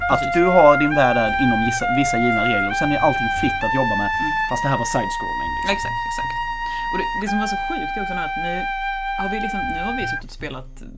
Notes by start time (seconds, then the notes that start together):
0.00 F5
0.90 G5
1.80 F5
2.69 G5
3.61 A5
4.50 A#5
7.26 G5